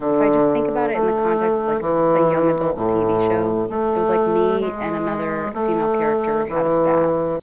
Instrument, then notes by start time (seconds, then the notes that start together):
bassoon
0.00 D3
0.92 A3
1.80 E3
2.76 A2
3.69 A3
4.60 G#3
5.53 A3
6.49 E3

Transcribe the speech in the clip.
If I just think about it in the context of like a young adult TV show, it was like me and another female character had a spat.